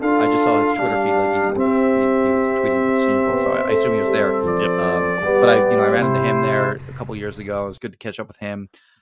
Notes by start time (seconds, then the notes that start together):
0.00 D4 F4 A4 F5
0.77 G3 D4 G4
1.55 C4 E5
3.29 B3
3.67 A3 A4
4.04 G3
4.43 F3 D5
5.21 G3 B3 G4
5.98 C3 E4 C5